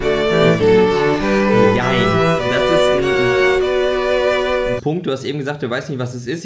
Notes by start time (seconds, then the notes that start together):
0.00 D3 A3 F#4 D5
0.30 E3 G4
0.58 F#3 D4 A4
0.89 D3 F#4
1.19 G3 G4 B4
1.48 A4
1.81 F#3 G4 B4 E5
2.11 E3
2.38 B3 F#4 D5
3.00 A#3 C#5 F#5
3.60 B3 B4 D5